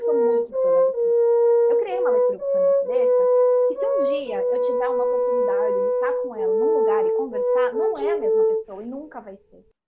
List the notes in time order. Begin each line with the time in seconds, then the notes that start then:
0.00 A#4
0.52 C5
0.93 A#4
1.89 B4
2.38 C#5
2.85 B4
3.75 C#5
4.25 B4
6.35 A4
7.31 B4
7.72 A4
7.98 G#4
8.19 A4